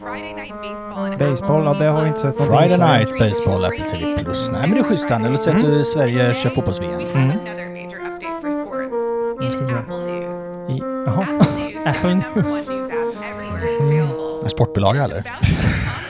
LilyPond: \new Staff \with { instrumentName = "bassoon" } { \time 4/4 \tempo 4 = 128 gis,4 gis4 g8 f8 g4 | a4 ais4 c'4 ais4 | dis'8 d'8 c'4 d'4 a4 | ais4 c'4 f2~ |
f4 f'8 e'8 d'8 c'8 ais4 | c'4 f2 c'4 | d'4 dis'4. d'8 c'8 ais8 | gis4 ais4 dis2 | }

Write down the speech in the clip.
Baseball ja, det har vi inte sett någonting Friday Sverige. Night Baseball, Apple TV+. Nej men det är schysst Danne. Låt säga att Sverige Today, kör fotbolls-VM. Sports in ska vi se. Apple News. I, jaha. Apple News Apple number one News. news app everywhere it's available. En sportbilaga eller?